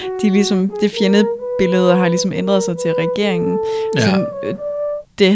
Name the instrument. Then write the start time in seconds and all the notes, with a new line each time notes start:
horn
0.00 F#4
0.69 G#4
0.93 A#4
1.38 B4
2.31 A#4
2.74 B4
3.19 A4
4.11 D5
4.32 C#5
4.57 D5